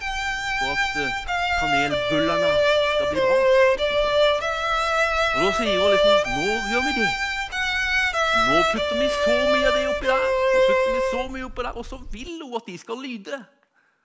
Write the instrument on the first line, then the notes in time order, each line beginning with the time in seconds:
violin
0.00 G5
1.27 F5
1.89 D5
3.14 C5
3.78 D5
4.40 E5
5.65 D5
6.24 G5
7.52 F#5
8.12 E5
8.76 D5
10.02 C5